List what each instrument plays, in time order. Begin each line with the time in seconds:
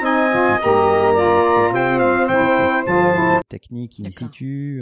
0.00 bassoon C4, saxophone D#4 D#5, trumpet G#5
0.30 saxophone F4
0.61 bassoon A#3, saxophone G4, trumpet A#5
1.13 saxophone F4 D5
1.70 bassoon C4, saxophone C5, trumpet G5
1.99 trumpet F5
2.28 saxophone E4, trumpet G5
2.85 bassoon F3, saxophone F4, trumpet A5
3.13 saxophone E4